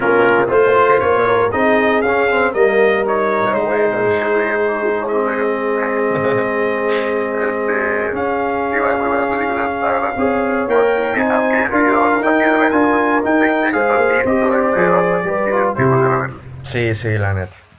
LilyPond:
<<
  \new Staff \with { instrumentName = "trumpet" } { \time 4/4 \tempo 4 = 118 ais'4 c''4 cis''4 dis''4 | f''4 dis''4 cis''4 c''4~ | c''2 dis''2~ | dis''1 |
f''1~ | f''4 g''4 gis''4 f''4 | g''4 gis''4 g''4 f''4 | dis''8 d''2~ d''8 c''4 | }
  \new Staff \with { instrumentName = "horn" } { \time 4/4 f'4 c''4. ais'8 gis'4~ | gis'4 ais'2 gis'4~ | gis'1~ | gis'1~ |
gis'1 | cis''2 c''4 ais'4~ | ais'2. c''4~ | c''2 b'4 g'4 | }
  \new Staff \with { instrumentName = "trombone" } { \time 4/4 cis'4 f'2 dis'4 | cis'8 c'8 ais4 dis'2~ | dis'2 c'2~ | c'1 |
cis'1 | gis'4 ais'4 dis'4 f'4 | dis'4 f'4 dis'4 gis'4 | g'4 gis'4 g'8 f'8 e'4 | }
  \new Staff \with { instrumentName = "tuba" } { \time 4/4 ais4 a4 ais4 c'4 | cis'4 g2 gis4~ | gis1~ | gis1 |
cis'1 | c'4 ais4 c'4 d'4 | dis'4 d'4 dis'4 gis8 ais8 | c'4 f4 g4 c4 | }
>>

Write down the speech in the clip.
No entiendo Ah. por qué, pero. Pero bueno. Headlayer no, no los deja. este, igual muy buenas películas, la verdad. No- aunque hayas vivido bajo una piedra en estos últimos 20 años, has visto alguna de Batman y tienes que volver a verla. Sí, sí, la neta.